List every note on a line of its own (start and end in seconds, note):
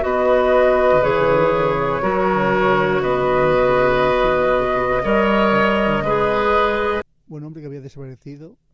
0.00 1.03 B3
0.00 1.00 F#4
0.00 2.02 B4
0.00 1.03 D#5
1.01 2.02 E3
1.01 2.01 G#4
1.01 3.02 C#5
2.01 3.02 F#3
2.01 5.01 F#4
2.01 3.02 A#4
3.02 5.02 B3
3.02 5.02 B4
3.02 7.02 D#5
5.03 6.01 G3
5.03 6.03 A#4
5.03 6.03 C#5
6.01 7.01 G#3
6.01 7.02 G#4
6.01 7.02 B4